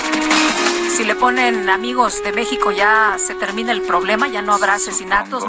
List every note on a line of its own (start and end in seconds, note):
0.00 0.52 D#4
0.53 1.03 F4
1.03 2.06 F#4
2.09 3.08 G#4
3.08 5.15 F#4